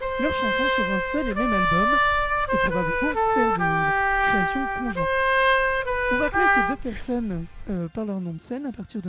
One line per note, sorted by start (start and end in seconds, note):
0.00 1.35 C5
1.35 2.48 D5
2.48 2.69 C5
2.69 3.14 B4
3.14 3.58 A4
3.58 4.94 G4
4.95 5.85 C5
5.85 6.30 B4
6.32 6.77 G4